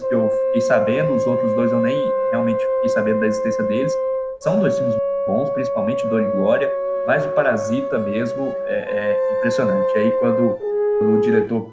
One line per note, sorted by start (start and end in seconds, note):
0.00 4.41 C5
4.41 8.82 C#5
8.85 10.60 C5
10.60 11.47 G#4